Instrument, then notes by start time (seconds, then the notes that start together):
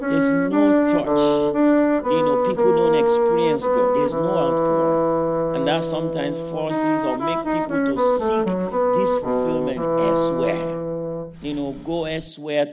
bassoon
0.00 C#4
0.51 D4
1.04 D3
1.52 D4
2.03 B3
2.55 A#3
3.60 B3
4.09 E3
6.68 D#4
7.19 E4
7.44 D#4
7.68 C#4
7.95 B3
8.19 A3
8.45 F#3
8.70 B3
9.21 B2
9.75 E3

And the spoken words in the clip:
there's no touch. You know, people don't experience God. There's no outpouring. And that sometimes forces or make people to seek this fulfillment elsewhere. You know, go elsewhere